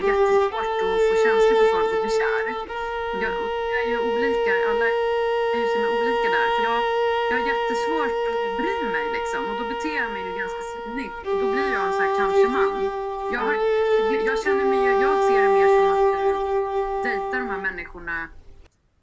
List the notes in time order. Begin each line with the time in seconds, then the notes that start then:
0.00 G4
0.52 A4
2.68 A#4
11.23 G4
13.38 A4
14.44 G4